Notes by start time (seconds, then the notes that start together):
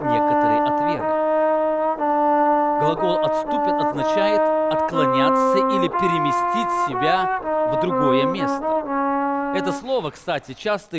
0.00 D4
1.00 D#4
1.97 D4
2.97 D#4
3.46 D4
3.95 D#4
4.91 C4
5.92 F4
6.92 F#4
7.42 D#4
7.87 C4
8.36 C#4
8.60 D#4
8.84 C#4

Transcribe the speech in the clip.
некоторые от веры. Глагол «отступят» означает отклоняться или переместить себя в другое место. Это слово, кстати, часто